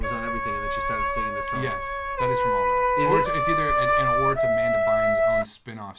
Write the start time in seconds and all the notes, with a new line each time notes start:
0.02 C#5
2.17 B4
3.25 D5
4.35 E5